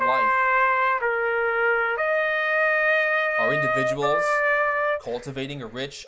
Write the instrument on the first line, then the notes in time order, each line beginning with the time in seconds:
trumpet
0.00 C5
1.00 A#4
1.97 D#5
4.01 D5